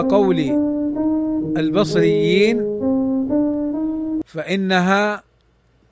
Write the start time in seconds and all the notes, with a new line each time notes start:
0.00 C4
0.47 D4
0.95 D#4
1.41 D#3
1.89 G#3
2.80 C4
3.29 D4
3.73 D#4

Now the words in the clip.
قول البصريين فإنها